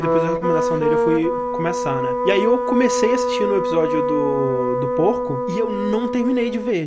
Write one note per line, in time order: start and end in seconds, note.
0.00 0.39 E3
0.40 0.80 B3
0.80 1.20 A#3
1.20 6.72 B3